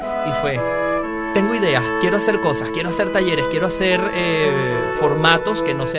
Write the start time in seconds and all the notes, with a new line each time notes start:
0.00 G#3 B3 B4 E5
0.53 E3 E4 G#4 D5
1.01 A3 A4 C#5
2.84 G#3 B4
3.88 A3 A4 C#5
4.12 G#3
4.39 F#3 F#4
4.67 E3
4.93 D#3 B4
5.43 E3 E4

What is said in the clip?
y fue, tengo ideas, quiero hacer cosas, quiero hacer talleres, quiero hacer eh, formatos que no se